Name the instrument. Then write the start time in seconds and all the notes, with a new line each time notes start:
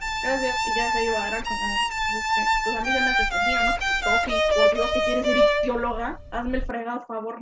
violin
0.00 A5
1.44 A#5
1.90 A5
2.83 G5
3.30 F5
3.80 G5
4.02 F5
4.28 D#5
4.51 D5
4.75 D#5
5.23 D5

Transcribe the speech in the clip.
gracias. Y ya se iba, era como, pues, que, pues a mí se me hace sencillo, ¿no? Tofi, por Dios, que quieres ser ictióloga, hazme el fregado favor.